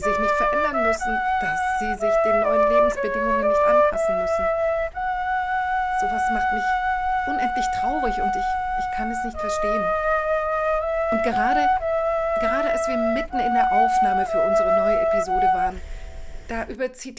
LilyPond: \new Staff \with { instrumentName = "flute" } { \time 4/4 \tempo 4 = 122 d''4. e''8 fis''2 | e''4 d''4 cis''4 d''4 | e''2 fis''2~ | fis''1~ |
fis''2. dis''4~ | dis''2 e''4 fis''4 | e''2. fis''4~ | fis''4 e''2 fis''4 | }